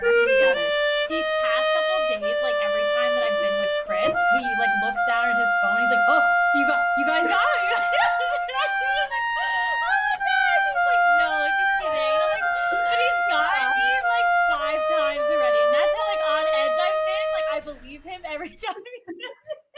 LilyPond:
\new Staff \with { instrumentName = "clarinet" } { \time 4/4 \tempo 4 = 109 ais'8 c''8 d''4 dis''2 | d''2. dis''8 f''8 | g''4 f''2.~ | f''2.~ f''8 g''8~ |
g''8 ais''4. gis''8 g''4 f''8~ | f''8 g''4 dis''4 f''4.~ | f''8 g''4 f''4 dis''4 d''8~ | d''4 dis''2. | }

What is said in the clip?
I had to get her. these past couple days, like every time that I've been with Chris, he like looks down at his phone. He's like, "Oh, you got, you guys got it." You guys like, "Oh my god!" He's like, "No, like, just kidding." And I'm like, "But he's gotten me like five times already," and that's how like on edge I've been. Like, I believe him every time he says